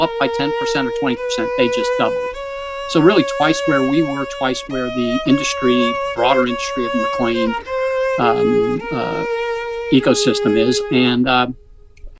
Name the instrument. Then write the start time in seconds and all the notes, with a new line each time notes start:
violin
0.00 A#4
1.16 B4
2.34 C#5
4.70 D#5
5.28 C#5
6.16 C5
6.47 C#5
7.34 C5
7.46 A#4
7.65 C5
8.21 G#4
8.79 A#4
9.98 G#4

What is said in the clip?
up by 10% or 20%, they just doubled. So really twice where we were, twice where the industry, broader industry of McLean um, uh, ecosystem is. And, uh,